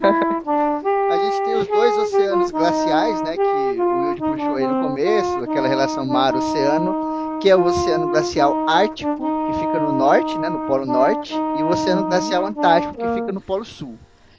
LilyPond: \new Staff \with { instrumentName = "saxophone" } { \time 4/4 \tempo 4 = 144 e'4 d'4 g'2 | gis'4 g'8 f'8 dis'2 | g'4 f'4 dis'8 d'8 c'4 | f'4 dis'4. d'8 dis'4~ |
dis'2 f'2 | dis'4. d'8 dis'2~ | dis'2 d'4 dis'4~ | dis'2 d'4 ais4 | }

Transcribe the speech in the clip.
A gente tem os dois oceanos glaciais, né? Que o Wilde puxou aí no começo, aquela relação mar-oceano, que é o Oceano Glacial Ártico, que fica no norte, né? No Polo Norte, e o Oceano Uhum. Glacial Antártico, que fica no Polo Sul.